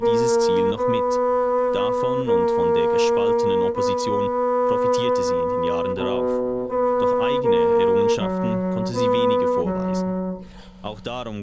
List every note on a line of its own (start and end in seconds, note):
0.00 0.74 A#3
0.76 2.24 B3
2.26 3.73 A#3
3.73 5.95 B3
5.96 6.68 B2
6.68 7.42 B3
7.42 8.16 A#3
8.19 8.92 F#3
8.92 9.63 B3
9.63 10.38 F#3